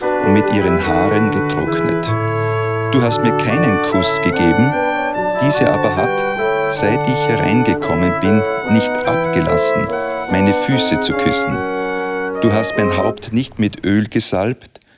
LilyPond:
<<
  \new Staff \with { instrumentName = "trumpet" } { \time 4/4 \tempo 4 = 146 b'1~ | b'4 cis''2~ cis''8 a'8~ | a'8 d''4 e''4 fis''4 g''8~ | g''8 a''2 g''4.~ |
g''8 fis''2~ fis''8 e''4 | fis''2 g''8 fis''8 e''4 | fis''2. f''4 | fis''2 dis''2 | }
  \new Staff \with { instrumentName = "horn" } { \time 4/4 fis'4 g'4 a'2 | gis'4 a'2~ a'8 fis'8~ | fis'8 a'2. b'8 | cis''8 d''4. c''8 b'4 cis''8~ |
cis''8 a'2.~ a'8 | cis''4 b'2 c''4 | cis''4 b'4 a'8 gis'4. | ais'2. gis'8 fis'8 | }
  \new Staff \with { instrumentName = "trombone" } { \time 4/4 d'4. e'8 fis'2 | e'2.~ e'8 d'8~ | d'8 fis'4 e'4 d'4.~ | d'4 e'8 fis'2 e'8~ |
e'8 d'2~ d'8 e'4~ | e'4 dis'4 e'2~ | e'4 d'4 dis'4 cis'4~ | cis'2. c'4 | }
  \new Staff \with { instrumentName = "tuba" } { \time 4/4 b8 a8 g4 dis4 d4 | e4 a,2~ a,8 d8~ | d8 d'4 cis'4 c'4 b8~ | b8 fis4 d4 g4 a8~ |
a8 d4. d'4 cis'4 | a4 b4 e4 a4 | ais4 b4 c'4 cis'4 | fis2. gis4 | }
>>